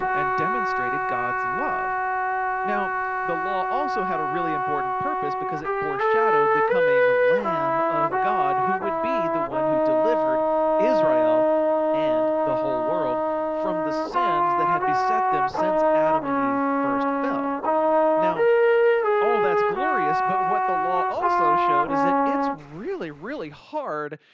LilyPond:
\new Staff \with { instrumentName = "trombone" } { \time 4/4 \tempo 4 = 85 fis'1~ | fis'1 | g'8 a'4 b'4 e'4 fis'8~ | fis'8 e'4 dis'2~ dis'8~ |
dis'1 | f'4 fis'4 dis'4 cis'4~ | cis'4 dis'4 ais'4 gis'4 | fis'2 f'4 cis'4 | }